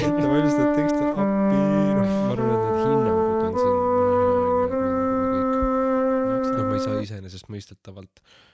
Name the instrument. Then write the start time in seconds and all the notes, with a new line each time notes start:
bassoon
0.00 D4
1.15 G3
2.35 A3
3.52 B3
4.68 C4